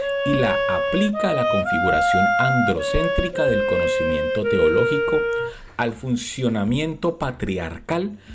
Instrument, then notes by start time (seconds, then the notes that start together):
clarinet
0.00 C#5
1.12 D#5
1.64 F5
2.75 C#5
3.33 C5
4.42 A#4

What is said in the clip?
y la aplica a la configuración androcéntrica del conocimiento teológico al funcionamiento patriarcal